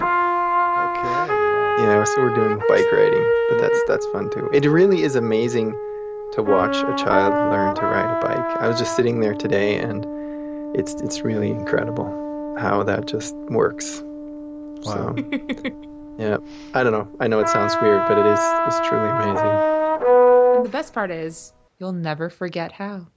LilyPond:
\new Staff \with { instrumentName = "trombone" } { \time 4/4 \tempo 4 = 93 f'2 gis'2 | ais'2 gis'2~ | gis'2 cis'4 d'4 | e'2 d'2~ |
d'1~ | d'1~ | d'2. e'4~ | e'2 dis'4 b4 | }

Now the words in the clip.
okay. Wow. Yeah, so we're doing bike riding, but that's that's fun too. It really is amazing to watch a child learn to ride a bike. I was just sitting there today and it's it's really incredible how that just works. Wow. So yeah, I don't know. I know it sounds weird, but it is is truly amazing. and the best part is, you'll never forget how.